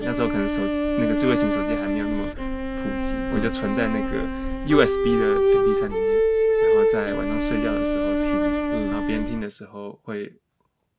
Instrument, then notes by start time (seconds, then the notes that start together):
viola
0.00 D4
2.36 C4
4.70 G4
5.90 A4
7.05 D4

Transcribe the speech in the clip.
那时候可能手机那个智慧型手机还没有那么普及，我就存在那个 USB 的 M P 三里面，然后在晚上睡觉的时候听，嗯然后别人听的时候会